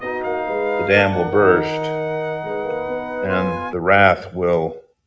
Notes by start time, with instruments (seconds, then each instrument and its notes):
0.00 tuba B3, trombone D#4, horn F#4, trumpet D#5
0.23 tuba A#3, trumpet F5
0.45 tuba G#3, horn B4
0.90 tuba A#3, trombone D4, horn A#4
1.11 trumpet F#5
1.32 tuba D#3, trombone D#4
2.43 tuba G#3, horn B4
2.64 tuba A#3
2.88 tuba B3
3.28 trombone F4, trumpet G#5